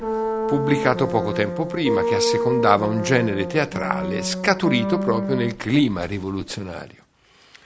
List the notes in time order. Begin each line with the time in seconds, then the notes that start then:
0.00 A3
0.92 F3
1.83 A#3
2.75 F3
3.71 F#3
4.61 G3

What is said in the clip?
pubblicato poco tempo prima, che assecondava un genere teatrale scaturito proprio nel clima rivoluzionario